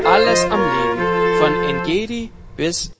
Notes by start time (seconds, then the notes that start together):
0.00 A3 F4 C5 F5
0.23 F3 D#5
0.49 A#3 A#4 C#5
0.96 F3 A4 C5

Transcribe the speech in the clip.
alles am Leben, von Engedi bis